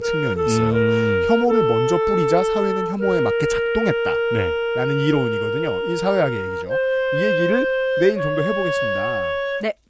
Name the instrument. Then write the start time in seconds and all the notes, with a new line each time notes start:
clarinet
0.00 A#4
0.36 A4
0.72 A#4
1.46 A4
2.98 A#4
6.66 C5
8.15 C#5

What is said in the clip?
측면이 있어요. 음. 혐오를 먼저 뿌리자 사회는 혐오에 맞게 작동했다. 네. 라는 이론이거든요. 이 사회학의 얘기죠. 이 얘기를 내일 좀더 해보겠습니다. 네.